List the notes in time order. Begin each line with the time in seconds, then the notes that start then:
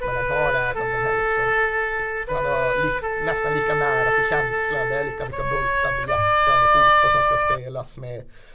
0.00 B4
0.74 A4
2.27 B4
3.01 A4
5.31 C#5
6.07 D5